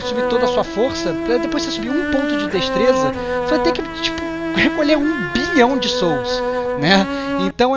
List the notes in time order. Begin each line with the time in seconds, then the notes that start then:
0.01 B3
0.63 E4
1.86 D4
2.54 C4
3.14 B3
3.76 E4
5.02 F4
5.64 B3
6.88 C#4